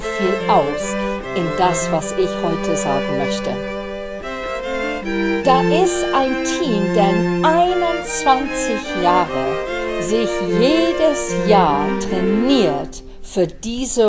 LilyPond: <<
  \new Staff \with { instrumentName = "violin" } { \time 4/4 \tempo 4 = 149 e''4 d''2 e''4~ | e''4 d''2.~ | d''2~ d''8 e''4 f''8~ | f''8 g''4 a''4 g''4.~ |
g''8 a''2~ a''8 f''4 | g''4 gis''4 g''8 f''8 dis''4 | f''8 dis''8 d''4 c''4 d''4 | c''4 ais'4 a'4 g'4 | }
  \new Staff \with { instrumentName = "violin" } { \time 4/4 c''2 b'4 c''4~ | c''4 b'2.~ | b'2~ b'8 c''4.~ | c''8 ais'4 a'4 d''4 c''8~ |
c''2. d''4 | ais'4 c''4 d''4 c''4~ | c''4. ais'8 a'8 c''4 ais'8~ | ais'8 a'8 g'4 f'2 | }
  \new Staff \with { instrumentName = "viola" } { \time 4/4 a'2 g'2~ | g'1~ | g'2.~ g'8 c'8 | d'8 e'4 f'2 e'8~ |
e'8 f'2.~ f'8 | dis'2 d'4 g'4 | f'1~ | f'8. dis'16 d'8 c'16 ais16 c'2 | }
  \new Staff \with { instrumentName = "cello" } { \time 4/4 a8 g8 f8 d8 g4 c8 d8 | e8 f8 g2.~ | g2~ g8 c'8 ais8 a8~ | a8 g4 f4 ais4 c'8~ |
c'8 f2~ f8 ais4 | dis'4 c'4 b4 c'8 ais8 | a4 ais4 f8 a8 ais4 | f4 g4 a8 ais8 c'4 | }
>>